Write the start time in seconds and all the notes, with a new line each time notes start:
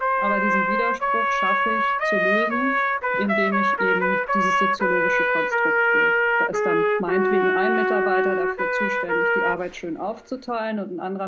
0.00 C5
1.00 C#5
1.99 D#5
2.50 C#5
3.02 B4
3.28 E5
3.51 C#5
3.78 A#4
4.00 B4
4.27 C#5
4.79 B4
5.51 A#4
6.53 G#4
7.07 F#4
8.57 B4
9.08 A#4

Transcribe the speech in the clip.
aber diesen Widerspruch schaffe ich zu lösen, indem ich eben dieses soziologische Konstrukt wähle. Da ist dann meinetwegen ein Mitarbeiter dafür zuständig, die Arbeit schön aufzuteilen und ein anderer